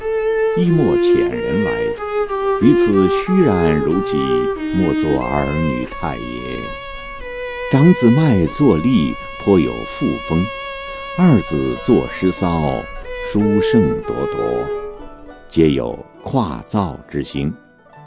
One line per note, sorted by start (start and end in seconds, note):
0.00 0.65 A4
0.67 1.31 F4
1.31 1.97 A#4
1.97 2.29 G#4
2.29 2.61 G4
2.61 2.93 F4
2.93 3.25 G4
3.25 3.90 G#4
3.91 4.56 G4
4.56 5.20 D#4
5.20 5.85 C5
5.90 7.20 C#5
7.20 8.47 B4
8.47 13.03 C#5
13.04 13.37 B4
13.39 14.02 A4
14.02 15.00 G#4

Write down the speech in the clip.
亦莫遣人来，彼此虚然如己，莫作儿女态也。长子迈作吏，颇有富风；二子作诗骚。书圣多多，皆有跨造之心。